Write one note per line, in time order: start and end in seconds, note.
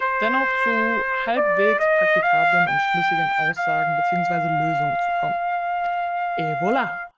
0.00 1.32 C5
1.36 1.79 D5
1.79 2.22 D#5
2.22 2.66 F5
2.67 3.55 G5
3.55 7.11 F5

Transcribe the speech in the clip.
dennoch zu halbwegs praktikablen und schlüssigen Aussagen bzw. Lösungen zu kommen. Et voilà,